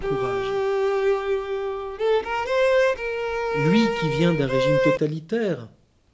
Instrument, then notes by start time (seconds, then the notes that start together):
violin
0.01 G4
1.98 A4
2.23 A#4
2.46 C5
2.96 A#4
4.48 C5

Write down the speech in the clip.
courage lui qui vient d'un régime totalitaire